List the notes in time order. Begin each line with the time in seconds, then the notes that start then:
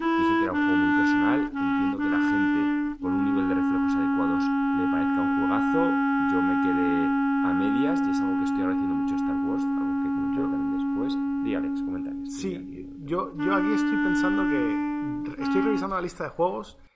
0.00 E4
0.50 D4
1.51 C#4
1.96 D4
2.99 C#4
13.36 D4
15.37 C#4